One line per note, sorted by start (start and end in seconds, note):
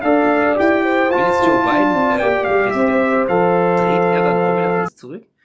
0.00 0.57 D4
0.00 0.56 A4
0.00 0.83 D5
0.00 0.54 F5
0.56 1.09 E4
0.56 1.10 G4
0.56 1.10 G5
0.83 1.64 C5
1.09 1.36 F4
1.09 2.19 F4
1.09 2.18 A5
1.41 1.68 E4
1.66 1.94 D4
1.66 2.74 D5
1.94 2.20 C4
2.18 2.47 A#3
2.18 3.28 G4
2.18 2.44 G5
2.44 2.73 G3
2.44 2.70 F5
2.70 3.27 C4
2.70 4.88 C5
2.70 3.24 E5
3.28 4.88 F3
3.28 4.88 A4
3.28 4.88 F5